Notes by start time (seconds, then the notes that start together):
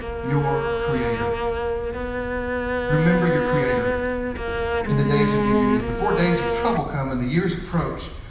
0.00 A#3
1.94 B3
4.36 A#3
4.86 G#3
5.80 A#3